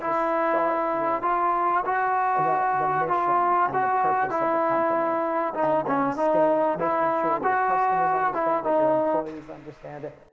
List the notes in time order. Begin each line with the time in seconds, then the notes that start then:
0.00 E4
1.21 F4
1.85 F#4
3.08 F4
3.73 F#4
4.29 E4
5.54 D#4
5.86 C#4
6.16 D#4
6.79 E4
7.43 F#4
8.33 E4
8.63 D#4